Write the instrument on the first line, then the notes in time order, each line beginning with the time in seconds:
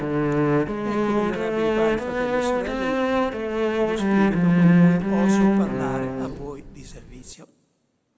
cello
0.00 D3
0.66 G#3
1.34 A3
1.98 B3
2.67 C4
3.32 A3
3.98 G3
4.34 F3
5.01 G3
5.64 C3